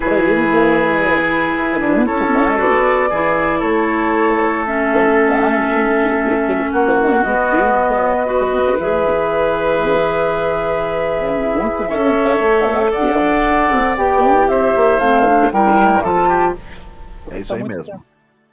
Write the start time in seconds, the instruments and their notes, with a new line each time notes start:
0.00 bassoon E3, clarinet E4, oboe G#4, flute B4
1.56 bassoon E4
1.79 bassoon D4
2.06 bassoon C#4, oboe A4, flute C#5
2.55 bassoon B3, clarinet F#4, flute D5
3.09 bassoon E3, clarinet E4, oboe G#4
3.59 bassoon A3, oboe A4, flute C#5
4.66 clarinet C#4, flute E5
6.71 bassoon A#3, oboe F#4, flute F#5
7.23 bassoon B3, clarinet B3, flute D#5
8.25 clarinet F#4, oboe B4
8.79 bassoon E3, clarinet G#4, flute E5
11.40 bassoon E4
11.89 bassoon C#4, clarinet A4, oboe C#5
12.39 bassoon A3
12.91 bassoon D4, oboe D5, flute F#5
13.70 bassoon C4
13.96 bassoon B3, clarinet G4, flute G5
14.48 bassoon C4, oboe C5, flute E5
14.75 bassoon A#3
14.98 bassoon A3, clarinet C4, flute F5
15.26 clarinet D4
15.51 bassoon G3, clarinet E4, oboe A#4, flute G5
16.03 bassoon F3, clarinet F4, oboe A4, flute A5
16.28 oboe G4